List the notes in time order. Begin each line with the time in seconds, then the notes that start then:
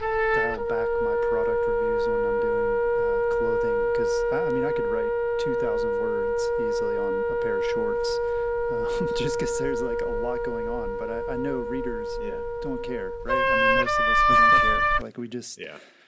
0.00 A4
0.57 A#4
13.28 C5
13.85 D5